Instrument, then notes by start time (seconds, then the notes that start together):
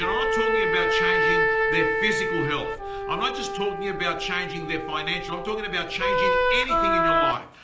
oboe
0.00 A4
2.77 G4
6.00 B4
6.68 E4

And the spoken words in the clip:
And I'm not talking about changing their physical health. I'm not just talking about changing their financial. I'm talking about changing anything in your life.